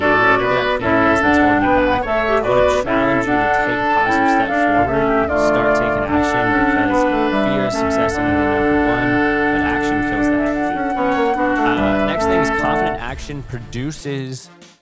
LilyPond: <<
  \new Staff \with { instrumentName = "flute" } { \time 4/4 \tempo 4 = 148 d''2 e''4 fis''4 | g''8 fis''8 e''4 d''4 e''4 | fis''4 a''4 g''4 f''4 | e''4 d''2 fis''4~ |
fis''2 e''2 | fis''1~ | fis''4. e''8 fis''2~ | fis''4 e''2 fis''4 | }
  \new Staff \with { instrumentName = "oboe" } { \time 4/4 a'4 b'4 a'2 | b'4 cis''4 b'4 a'4~ | a'1~ | a'8 g'8 f'2 a'4~ |
a'4 b'2 a'4~ | a'1~ | a'2. cis''4 | fis'4 b'4 a'2 | }
  \new Staff \with { instrumentName = "clarinet" } { \time 4/4 fis'2 e'4 d'4~ | d'4 a'8 g'8 fis'4 e'4 | d'2 e'4 d'4 | cis'4 a2 d'4~ |
d'2. cis'4 | d'1~ | d'2. cis'4 | d'2 cis'4 a4 | }
  \new Staff \with { instrumentName = "bassoon" } { \time 4/4 d'8 cis'8 b4 cis'4 d'4 | b4 a4 b4 cis'4 | d'2 cis'4 d'4 | a4 d2 d'4 |
cis'4 b8 a8 g4 a4 | d1~ | d4 d'4. cis'8 b8 ais8 | b8 a8 g4 a4 d4 | }
>>